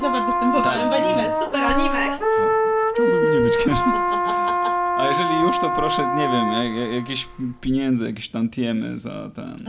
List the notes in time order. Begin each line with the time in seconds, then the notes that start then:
0.00 F4
0.75 D#4
1.50 C#4
2.20 A4
2.94 A#4
3.69 F4